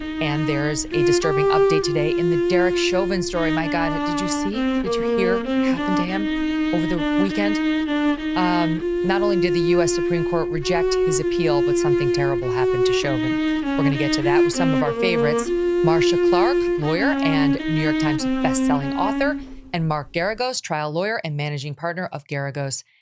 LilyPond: \new Staff \with { instrumentName = "viola" } { \time 4/4 \tempo 4 = 99 dis'4. f'8 g'4 f'4~ | f'4. dis'8 d'4. c'8 | ais4 c'8 d'8 dis'4. d'8 | dis'4 d'8 dis'4 f'4.~ |
f'4. fis'4 f'4.~ | f'8 fis'4 dis'4 cis'8 dis'8 f'8 | c'8 ais4 f'2~ f'16 dis'16 | cis'4 dis'4 c'4 cis'4 | }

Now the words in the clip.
And there's a disturbing update today in the Derek Chauvin story. My God, did you see? Did you hear what happened to him over the weekend? Um, not only did the U.S. Supreme Court reject his appeal, but something terrible happened to Chauvin. We're going to get to that with some of our favorites Marcia Clark, lawyer and New York Times bestselling author, and Mark Geragos, trial lawyer and managing partner of Geragos